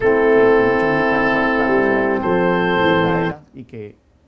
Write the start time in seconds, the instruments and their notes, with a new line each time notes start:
0.00 tuba A3, saxophone C4, horn E4, oboe A4
1.66 tuba G3
2.21 tuba F3, horn A4, oboe C5
2.78 tuba E3